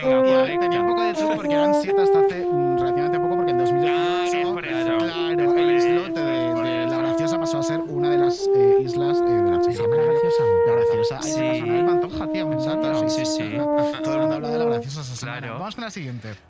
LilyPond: \new Staff \with { instrumentName = "horn" } { \time 4/4 \tempo 4 = 129 c'4 f'4. dis'8 d'4 | g'4 f'2.~ | f'2 e'4 f'4~ | f'4 e'2.~ |
e'4 f'4 g'4 f'4~ | f'4 ais'2. | dis'4 f'4 dis'2~ | dis'4 d'4 dis'4 ais4 | }